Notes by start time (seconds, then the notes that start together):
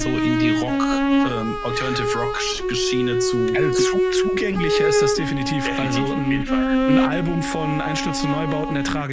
0.00 D#4
0.67 C#4
1.29 G#4
2.59 F#4
4.55 G#4
5.16 C#4
6.47 C4
7.10 C#4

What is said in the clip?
so in die Rock ähm, Alternative Rock Schiene zu, also zu zugänglicher ist das definitiv. definitiv also ein, ein, Album von Einstürzen Neubauten ertrage